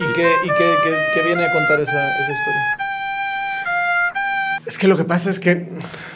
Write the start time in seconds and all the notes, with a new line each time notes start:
0.00 A#4
0.22 C5
0.47 D5
0.89 D#5
1.34 F5
1.86 G5
2.29 G#5
2.78 G5
3.65 F5
4.14 G5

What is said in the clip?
¿Y, qué, y qué, qué- qué viene a contar esa, esa historia? Es que lo que pasa es que